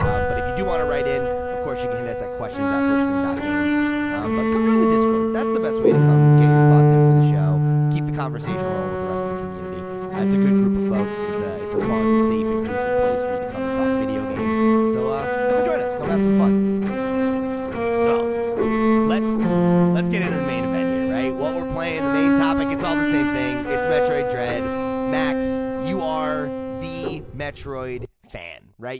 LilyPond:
\new Staff \with { instrumentName = "double bass" } { \time 4/4 \tempo 4 = 71 b2. cis'4 | d'4 a2 d4~ | d2 fis2 | g4 gis4 a4 b4 |
c'4 a4 b4 g4 | c'4 ais4 a4 f4 | c'2 cis'4 d'4 | b4 c'2. | }